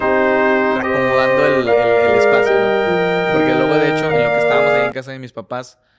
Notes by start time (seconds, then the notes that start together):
0.00 C4 D#4 G4 C5
0.82 G4 C5 D#5
1.64 A#3 A#4 D5 F5
2.05 G#3
2.45 G3 D#5 G5
2.86 F3
3.29 D#3
4.08 A#3 D5 F5
4.50 G#4